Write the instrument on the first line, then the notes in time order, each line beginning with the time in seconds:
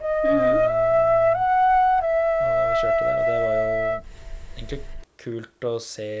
flute
0.00 D#5
0.67 E5
1.34 F#5
2.01 E5